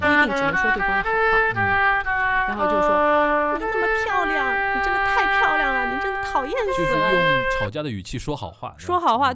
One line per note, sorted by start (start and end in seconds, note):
0.01 0.26 D4
0.27 0.52 C#4
0.52 0.77 F#4
0.78 1.03 G4
1.03 1.54 A4
1.54 2.04 G4
2.04 2.55 F#4
2.58 3.60 D4
3.60 4.08 A4
4.08 6.64 G4
6.67 7.68 C5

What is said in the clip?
规定只能说对方的好话，嗯，然后就说你那么漂亮，你真的太漂亮了，你真的讨厌死了就是用吵架的语气说好话，说好话，嗯。